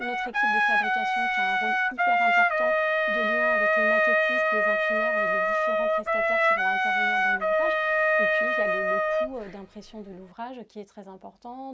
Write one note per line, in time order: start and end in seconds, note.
0.00 0.27 F#5
0.33 0.83 G#5
0.83 1.92 F#5
1.97 2.50 F5
2.50 6.04 D#5
6.05 6.57 E5
6.57 7.39 F#5
7.40 9.31 D#5